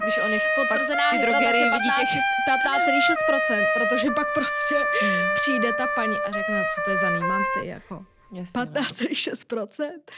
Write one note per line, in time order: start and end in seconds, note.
0.00 0.90 D#5
0.91 1.79 F5
1.79 2.69 G5
2.71 3.15 F5
3.15 4.05 D#5
4.07 6.32 D5
6.32 6.75 D#5
6.75 7.20 D5
7.21 7.66 C5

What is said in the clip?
Když on je Potvrzená hydratace 15,6%, těch... protože pak prostě mm. přijde ta paní a řekne, no, co to je za nýmanty, jako. 15,6%, no.